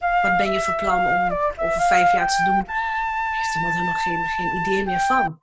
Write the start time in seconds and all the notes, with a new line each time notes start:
0.01 F5
0.45 E5
0.89 F5
1.30 D5
1.57 E5
1.78 F5
2.18 G5
2.67 A5
4.86 G5